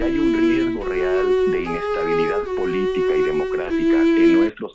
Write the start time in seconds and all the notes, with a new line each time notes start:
0.00 E4
0.81 F#4
1.65 G#4
2.45 F#4
3.69 E4